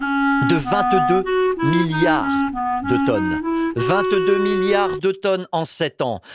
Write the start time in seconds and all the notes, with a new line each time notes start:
0.00 C#4
0.63 B3
1.23 F#4
1.56 E4
1.89 D#4
2.19 C#4
2.52 B3
2.81 C#4
3.12 D#4
3.41 E4
3.75 F#4